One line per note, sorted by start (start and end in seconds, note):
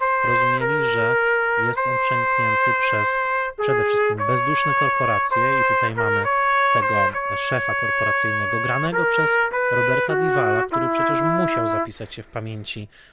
0.00 0.59 C5
0.60 1.75 A#4
1.75 3.53 C5
3.58 4.17 G#4
4.18 5.30 C#5
5.30 5.90 C5
5.96 6.24 A#4
6.24 6.81 C#5
6.81 7.11 C5
7.13 8.91 C#5
8.92 9.51 A#4
9.51 10.09 B4
10.09 10.68 F#4
10.71 11.90 E4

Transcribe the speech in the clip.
Rozumieli, że jest on przeniknięty przez przede wszystkim bezduszne korporacje, i tutaj mamy tego szefa korporacyjnego, granego przez Roberta Divala, który przecież musiał zapisać się w pamięci